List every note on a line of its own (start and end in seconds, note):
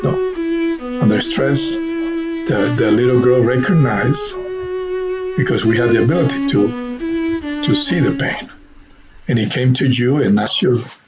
0.00 0.33 F#4
0.35 0.79 E4
0.79 1.23 B3
1.24 2.55 E4
2.55 2.76 D4
2.76 2.98 E4
2.99 3.44 F#4
3.45 4.30 G#4
4.30 5.63 F#4
5.66 6.09 F4
6.09 6.53 C#4
6.54 6.98 B3
7.00 7.42 E4
7.42 7.84 D4
7.84 8.28 C#4